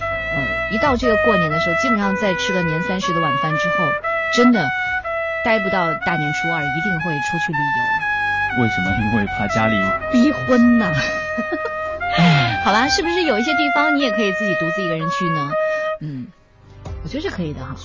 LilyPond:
\new Staff \with { instrumentName = "trumpet" } { \time 4/4 \tempo 4 = 120 e''2 dis''4 e''4 | b'2 cis''4 d''4 | e''4 fis''4 e''2 | fis''2 gis''4 a''4 |
gis''4 fis''4 gis''8 fis''8 e''4 | dis''1 | f''4 g''4 gis''8 fis''8 f''4 | dis''2 cis''4 dis''4 | }